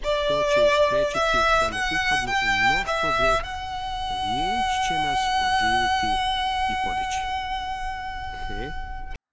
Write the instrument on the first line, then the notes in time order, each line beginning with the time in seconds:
violin
0.03 D5
1.14 E5
1.72 F#5
2.26 G5
2.86 E5
3.43 F#5